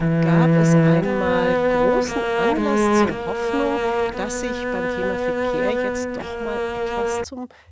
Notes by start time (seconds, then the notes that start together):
0.00 E3
1.03 B3
2.07 A#3
2.56 G#3
3.09 A#3
4.12 B3
6.21 A#3